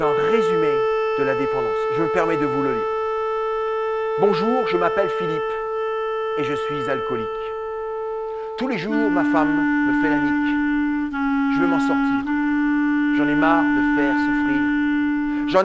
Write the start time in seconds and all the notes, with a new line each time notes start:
0.00 A4
8.89 D4
11.11 C#4
12.24 D4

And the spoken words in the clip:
un résumé de la dépendance. Je me permets de vous le lire. Bonjour, je m'appelle Philippe et je suis alcoolique. Tous les jours, ma femme me fait la nique. Je veux m'en sortir. J'en ai marre de faire souffrir. J'en